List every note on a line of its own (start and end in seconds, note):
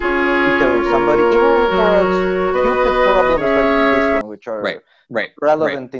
0.00 0.86 C#4
0.00 1.67 F4
0.00 0.80 G#4
0.00 2.54 C#5
0.85 1.70 A#3
0.85 2.54 A#4
1.67 2.52 F#3
1.67 3.36 F#4
2.52 3.36 B3
2.52 3.36 B4
2.52 3.39 D#5
3.36 4.21 C#4
3.36 4.21 G#4
3.36 4.20 C#5
3.36 4.21 E5